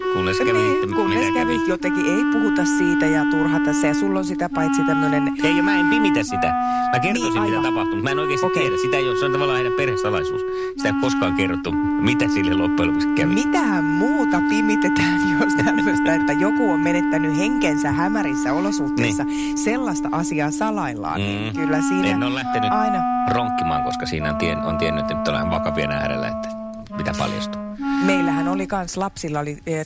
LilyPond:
\new Staff \with { instrumentName = "clarinet" } { \time 4/4 \tempo 4 = 67 fis'4 e'4 d'2~ | d'4 cis'4 d'4 b4 | e'4 fis'2. | cis'4 d'2.~ |
d'1~ | d'1 | cis'4 b2 a4~ | a2 gis4 cis'4 | }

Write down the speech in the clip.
kunnes kävi niin, sitten kunnes mitä kävi. Jotenkin ei puhuta siitä ja turha tässä. Ja sulla on sitä paitsi tämmöinen... Ei, ja mä en pimitä sitä. Mä kertoisin, Niin, niin, mitä aivan. tapahtuu, mutta mä en oikeasti Okei. tiedä. Sitä ei ole, se on tavallaan heidän perhesalaisuus. Sitä ei ole koskaan kerrottu, mitä sille loppujen lopuksi kävi. Mitähän muuta pimitetään, jos tämmöistä, että joku on menettänyt henkensä hämärissä olosuhteissa. Sellaista asiaa salaillaan. Niin kyllä siinä Mm. en ole lähtenyt aina... ronkkimaan, koska siinä on, tien, on tiennyt, että nyt ollaan vakavien äärellä, että mitä paljastuu. Meillähän oli kans lapsilla oli e,